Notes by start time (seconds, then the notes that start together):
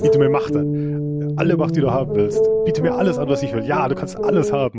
0.00 A3
0.46 D3
1.38 E3
1.85 F#3
2.08 G#3
2.33 A3
2.80 B3
3.25 C#4
3.70 F#3
4.16 G#3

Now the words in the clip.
biete mir Macht an, alle Macht, die du haben willst. Biete mir alles an, was ich will. Ja, du kannst alles haben.